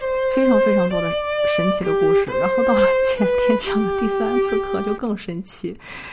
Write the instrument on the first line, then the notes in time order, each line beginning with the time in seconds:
violin
0.00 C5
0.90 D5
1.84 G4
2.27 C5
3.17 B4
3.64 G4